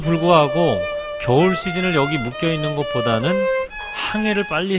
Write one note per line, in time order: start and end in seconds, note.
0.02 1.39 D5
1.39 1.61 E5
1.61 2.30 F5
2.31 2.77 D#5
2.80 3.21 D5
3.21 3.67 C5
3.69 4.62 G#5